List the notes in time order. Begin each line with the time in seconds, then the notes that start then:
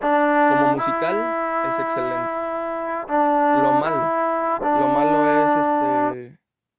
0.02 D4
0.77 E4
3.08 D4
3.84 E4
4.62 D4